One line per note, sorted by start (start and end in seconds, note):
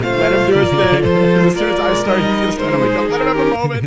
0.00 0.51 A3
0.00 2.05 F4
0.00 0.53 C5
0.00 0.51 F5
0.51 1.03 A#3
0.51 1.01 A#4
0.51 1.02 D5
1.01 1.54 F3
1.01 1.51 A4
1.01 1.54 C5
1.53 1.78 A#3
1.53 2.81 A#4
1.53 2.05 D5
1.78 2.04 G#3
2.05 2.56 G3
2.05 3.34 D#4
2.05 2.56 D#5
2.57 3.09 G#3
2.57 3.08 C5
2.81 3.32 G#4
3.09 3.56 D#3
3.09 3.56 A#4
3.32 3.56 C#4
3.32 3.56 G4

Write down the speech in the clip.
Like, let him do his thing. Because as soon as I start, he's gonna start. And I'm like, no, let him have a moment.